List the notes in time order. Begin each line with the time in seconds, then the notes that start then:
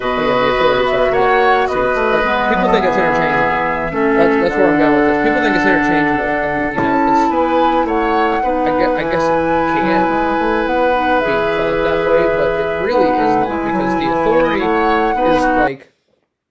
0.00 B2 F#4 B4 D#5
0.56 B3
0.86 E5
1.10 A#3 C#5 F#5
1.67 B3 B4 D#5
1.94 A3
2.23 G#3 B3
2.54 F#3
2.66 A4
2.77 G#4 E5
2.84 E3
3.90 A3 C#4 A4
4.47 D3 D4 F#5
6.16 D4
6.74 C#4 E4 A5
7.29 B3 B4 G#5
7.84 A3 C#5 F#5
8.42 B3 D#4 B4
8.97 E3 E4 G#5
9.80 F#3
10.08 G#3
10.38 A3
10.65 B3 F#5
10.93 D#4
11.19 E3 G#4 E5
12.88 B3 D#4 F#5
13.16 A3
13.44 G#3 E4 G#5
13.72 F#3
14.03 E3
14.30 C#5
14.43 D#5
14.58 A3 C#5 F#5
15.14 B3 D#4 B4
15.41 F#4